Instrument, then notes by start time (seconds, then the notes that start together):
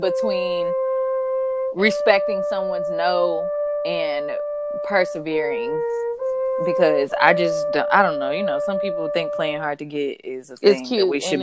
horn
0.00 C5
1.78 D5
5.30 A#4
6.18 C5
7.09 D5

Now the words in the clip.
between respecting someone's no and persevering because I just don't, I don't know. You know, some people think playing hard to get is a thing that we should